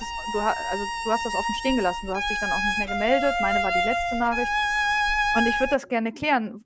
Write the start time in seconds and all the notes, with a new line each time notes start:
0.00 A#5
2.14 G#5
2.87 F5
4.31 G#5